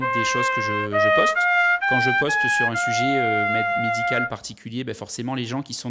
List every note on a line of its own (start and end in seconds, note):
0.00 0.91 C5
0.92 1.35 D#5
1.35 1.80 F5
1.81 2.26 G5
2.26 2.72 G#5
2.73 4.31 F5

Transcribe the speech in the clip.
des choses que je, je poste. Quand je poste sur un sujet euh, médical particulier, ben forcément les gens qui sont